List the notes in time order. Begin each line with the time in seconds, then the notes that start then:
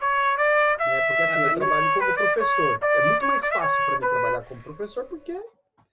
0.00 C#5
0.37 D5
0.78 E5
1.60 C#5
2.00 B4
2.16 D5
2.39 C#5
2.82 D5
3.20 C#5
3.42 D5
3.51 E5
3.61 C#5
4.02 B4